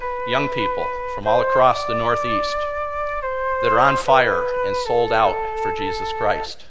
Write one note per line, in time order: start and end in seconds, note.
0.00 1.22 B4
1.24 1.64 C5
1.64 3.21 D5
3.21 4.02 C5
4.05 4.84 B4
4.84 6.46 A4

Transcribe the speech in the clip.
young people from all across the Northeast that are on fire and sold out for Jesus Christ.